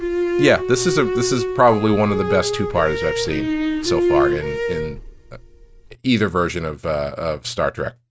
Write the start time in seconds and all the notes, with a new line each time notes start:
0.00 F4
0.55 F#4
1.68 G#4
2.76 A#4
3.28 D#4
3.85 F4
4.40 A#4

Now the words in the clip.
yeah, this is a, this is probably one of the best two parters I've seen so far in in uh, either version of uh, of Star Trek.